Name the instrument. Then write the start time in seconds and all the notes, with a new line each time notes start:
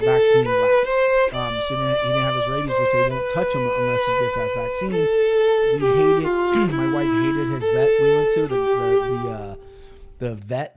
violin
0.00 A4
0.45 B4
0.85 C5
1.33 D5
2.68 C5
3.10 B4
4.91 A4
5.80 G4
6.23 F4
6.70 E4
7.60 A4
8.48 G4